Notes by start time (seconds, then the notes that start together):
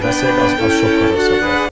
0.00 B3 D4 B4 G5
0.56 C#4 E4 A4
1.13 D4 F#4 F#5
1.41 G#4 B4